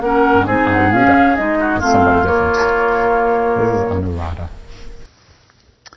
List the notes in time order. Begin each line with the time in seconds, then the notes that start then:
0.00 A#3 C#4 A#4 F#5
0.45 C4 D#4 G#4 G#5
0.70 F#5
0.92 C#4 F5
1.36 G#3 D#4 D#5
1.59 F#4
1.79 A3 C4 F4 F5
2.24 A#3 C#5